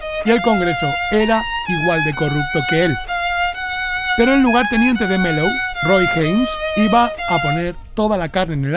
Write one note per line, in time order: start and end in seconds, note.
0.00 0.23 D#5
0.25 1.18 F5
1.19 1.65 A#5
1.65 2.12 G#5
2.12 3.06 F#5
3.07 3.54 F5
3.54 4.45 F#5
4.45 4.92 G#5
4.95 5.74 F#5
5.74 6.21 F5
6.22 7.16 D#5
7.17 7.64 F5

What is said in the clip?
y el Congreso era igual de corrupto que él. Pero el lugarteniente de Mellow, Roy Haynes, iba a poner toda la carne en el